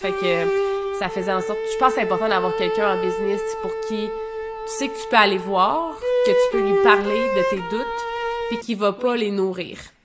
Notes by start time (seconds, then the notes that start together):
0.01 G4
1.05 A4
6.01 B4
6.52 G4
7.04 C5
7.57 A#4